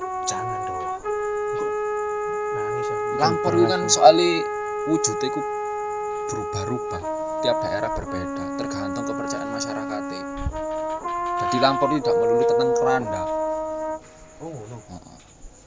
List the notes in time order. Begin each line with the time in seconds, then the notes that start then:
0.00 F#4
1.04 G#4
7.01 D#4
8.02 C#4
10.51 D#4
11.02 F4
12.00 A#3
13.00 D#4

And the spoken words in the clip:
Jangan dong. Engko nangis aku. lampor itu kan soalnya wujudnya iku berubah-ubah tiap daerah berbeda tergantung kepercayaan masyarakat jadi lampor tidak melulu tentang keranda Oh, no. Heeh.